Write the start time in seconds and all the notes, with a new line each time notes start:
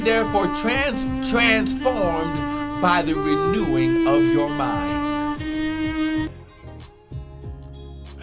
0.00 D4
0.90 C4
1.80 D4
3.13 G4
3.58 E4
4.47 D4
5.39 D#4